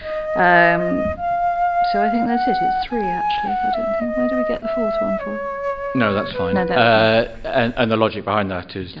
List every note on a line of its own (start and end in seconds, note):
0.00 1.15 D#5
1.16 2.26 F5
2.26 2.83 F#5
2.90 3.46 G#5
3.46 3.73 F#5
3.73 4.00 E5
4.00 4.58 D#5
4.62 5.19 E5
5.19 6.32 C#5
6.32 6.90 B4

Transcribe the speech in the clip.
Um, so I think that's it. It's three actually. I don't think. Where do we get the fourth one from? No, that's fine. No, that's uh, fine. And, and the logic behind that is yeah.